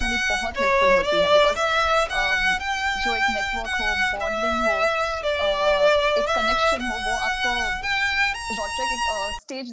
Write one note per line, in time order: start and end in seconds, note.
0.00 0.51 F#5
0.55 1.03 C#5
1.03 1.55 D5
1.55 2.08 E5
2.09 2.59 F#5
2.59 3.64 G5
3.64 4.16 F#5
4.20 5.22 E5
5.22 6.26 D5
6.26 6.78 E5
6.79 7.82 F#5
7.82 8.34 G5
8.34 9.38 A#5